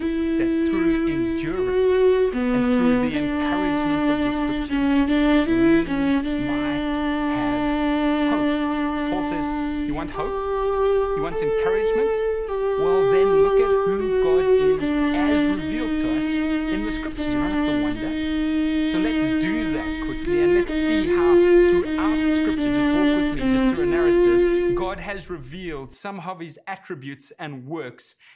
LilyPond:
\new Staff \with { instrumentName = "viola" } { \time 4/4 \tempo 4 = 77 e'2 fis'4 b4 | d'2 cis'8 d'8 e'8 cis'8 | d'1~ | d'4 g'4. a'4. |
g'2 fis'4 d'4 | dis'2 d'4 dis'4~ | dis'2 f'8 dis'8 f'4 | dis'4 d'4 c'8 f'4. | }